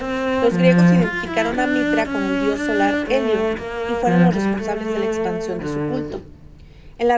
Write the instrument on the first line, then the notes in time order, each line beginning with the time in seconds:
cello
0.00 C4
0.51 F3
1.03 F4
1.27 E4
1.55 D4
2.05 C#4
2.56 D4
3.06 A3
3.57 A#3
4.06 F3
4.32 G3
4.58 A3
5.59 D3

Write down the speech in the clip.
Los griegos identificaron a Mitra con el dios solar Helio y fueron los responsables de la expansión de su culto. En la